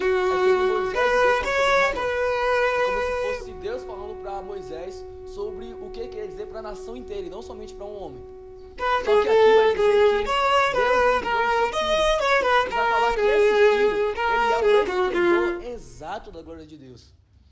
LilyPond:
\new Staff \with { instrumentName = "violin" } { \time 4/4 \tempo 4 = 123 fis'2 b'4 cis''4 | b'2. fis'4~ | fis'1~ | fis'1~ |
fis'2 b'8 gis'8 a'4 | gis'4 cis''4 b'4 ais'4 | dis''4 cis''8 b'8 ais'4 gis'4~ | gis'4 ais'4 gis'8 fis'8 f'4 | }